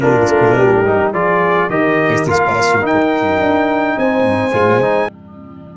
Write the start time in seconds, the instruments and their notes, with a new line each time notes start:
0.00 tuba A#3, trombone D4, horn F4, trumpet A#4
0.28 tuba A3
0.56 tuba G3, horn G4
0.86 trombone D#4
1.12 tuba F3, trombone F4, horn G#4, trumpet D5
1.69 tuba D#3, trombone G4, horn A#4, trumpet D#5
2.27 tuba A#3, trombone F4, trumpet F5
2.81 trombone D#4, tuba D#4, trumpet G5
3.39 tuba D4
3.97 tuba C4, horn C5, trumpet G#5
4.52 tuba G#3, trombone F4
4.81 trombone D#4